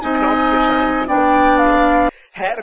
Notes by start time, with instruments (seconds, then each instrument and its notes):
0.00 bassoon C4, clarinet D#4, oboe D#5, flute G#5
1.07 bassoon B3, clarinet D4, oboe D5, flute G5
1.58 flute F5